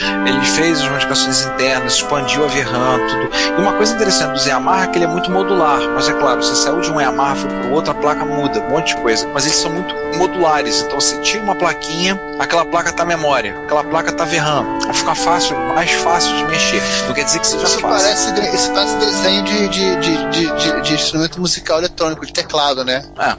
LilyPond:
<<
  \new Staff \with { instrumentName = "flute" } { \time 4/4 \tempo 4 = 91 b'4 e''2. | c''4 d''4 e''4 f''4 | d''2~ d''8 e''4.~ | e''8 f''4. fis''2~ |
fis''1~ | fis''4. g''8 a''4 g''4 | fis''4 e''2 fis''4~ | fis''4 e''2 d''4 | }
  \new Staff \with { instrumentName = "oboe" } { \time 4/4 g'2~ g'8 a'8 b'4 | a'4 g'2 f'4~ | f'2. ais'4 | a'1~ |
a'1~ | a'2. b'8 cis''8 | d''2 cis''8 b'8 a'4 | b'2 a'8 g'8 fis'4 | }
  \new Staff \with { instrumentName = "clarinet" } { \time 4/4 d'4 c'2 b4 | e'4 d'4 c'2 | d'1 | cis'4 d'2.~ |
d'1~ | d'2 e'4 d'8 e'8 | fis'8 d'8 b'4 a'8 g'8 fis'8 e'8 | d'2 cis'4 a4 | }
  \new Staff \with { instrumentName = "bassoon" } { \time 4/4 g4 c4 c'4 gis4 | a4 b4 c'4 a4 | ais2~ ais8 a8 g4 | a4 d2.~ |
d1~ | d4 d'4 cis'4 b4 | a4 g4 a4 d'8 cis'8 | b8 a8 g4 a4 d4 | }
>>